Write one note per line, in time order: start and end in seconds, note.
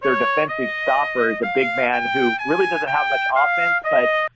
0.01 0.48 C#5
0.48 1.42 D#5
1.42 1.90 F5
1.92 2.39 G5
2.39 2.86 G#5
2.86 3.34 G5
3.35 3.82 F5
3.83 4.28 D#5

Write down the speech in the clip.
their defensive stopper, is a big man who really doesn't have much offense, but